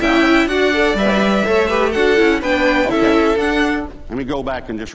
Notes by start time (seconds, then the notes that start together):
0.00 C#4 E4 E5 G5
0.46 D4 F#4 D5 F#5
0.73 A4
0.94 G3 B4 E5
1.44 A3 A4 C#5
1.68 G4 B4
1.90 D4 F#4 A4 F#5
2.16 C#4 E4
2.41 B3 D4 B4 G5
2.87 C#4 E4 A4 E5
3.36 D4 F#5